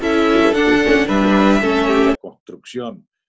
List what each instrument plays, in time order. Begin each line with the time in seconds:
0.00 cello C#4, viola E4, violin A4 E5
0.52 cello D4, viola D4, violin F#5
0.84 viola C#4
1.07 cello G3, viola D4, violin B4 E5
1.60 cello A3, viola C#4, violin A4
1.87 violin G4